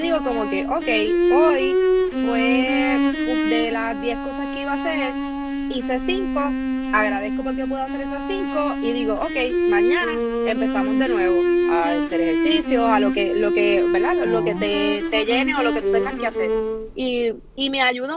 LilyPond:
\new Staff \with { instrumentName = "viola" } { \time 4/4 \tempo 4 = 114 cis'4. dis'8 f'4 fis'4 | c'4 cis'4 dis'4 cis'4~ | cis'2. c'4~ | c'2. cis'4~ |
cis'4. dis'8 f'4 ais4 | c'4 f'4. d'8 e'4 | c'4 f'2~ f'8. dis'16 | d'8 e'16 d'16 c'8 d'8 g8 c'16 ais16 a4 | }